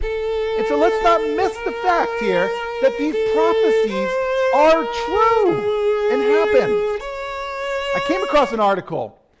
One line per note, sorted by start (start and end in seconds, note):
0.02 1.54 A4
1.54 3.10 A#4
3.12 3.89 A4
3.89 4.67 C5
4.69 5.45 A#4
5.45 7.00 G#4
7.00 8.55 C#5